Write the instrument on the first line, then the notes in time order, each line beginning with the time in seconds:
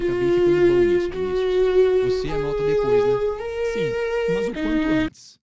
viola
0.00 F4
1.13 F#4
2.28 G#4
3.39 A#4
4.55 D#4